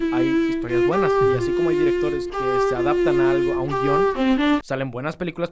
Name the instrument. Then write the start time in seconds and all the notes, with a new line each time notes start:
viola
0.00 E4
0.69 F4
0.92 G4
1.38 F4
2.32 G4
2.75 F4
3.70 G4
4.15 C4
4.37 D4